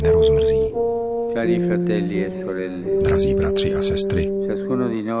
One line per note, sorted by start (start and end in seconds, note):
0.00 0.71 A3
0.73 1.42 A#3
1.42 2.12 F3
2.12 2.83 F#3
2.84 4.94 G3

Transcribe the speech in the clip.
nerozmrzí. E Drazí bratři a sestry,